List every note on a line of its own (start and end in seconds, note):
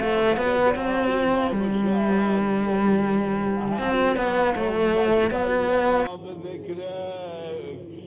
0.00 0.36 A3
0.36 0.74 B3
0.75 1.51 C4
1.51 3.78 G3
3.78 4.16 C4
4.16 4.54 B3
4.55 5.30 A3
5.30 6.06 B3